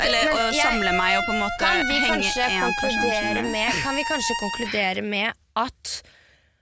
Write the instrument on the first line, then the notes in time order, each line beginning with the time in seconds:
violin
0.00 D#5
0.34 F5
1.59 F#5
2.18 G#5
3.43 A#5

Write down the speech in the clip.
Eller men å jeg- samle meg og på en måte henge én person. med Kan vi kanskje konkludere med at